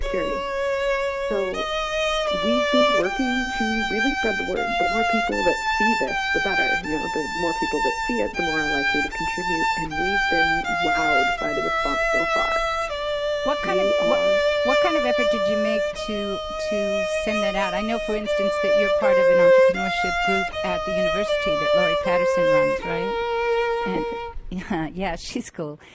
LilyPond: \new Staff \with { instrumentName = "violin" } { \time 4/4 \tempo 4 = 79 cis''2 dis''4 d''4 | g''2 f''4 a''4 | g''4 a''2 g''4 | a''4 g''4 f''4 e''4~ |
e''4 d''2.~ | d''4 dis''2. | d''4 c''4 f''4 dis''4 | d''4 c''4 ais'2 | }